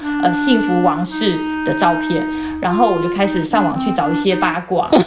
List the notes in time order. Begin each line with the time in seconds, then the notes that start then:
0.00 D4
1.08 D#4
2.66 F4
3.19 D#4
3.49 D4
3.71 C4
3.99 D4
4.26 D#4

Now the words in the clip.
呃幸福王室的照片。然后我就开始上网去找一些八卦，